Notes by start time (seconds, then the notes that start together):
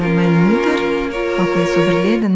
0.00 A#3 C#4 F4 A#4
1.09 F4 A#4 C#5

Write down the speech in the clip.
mijn moeder. Papa is overleden,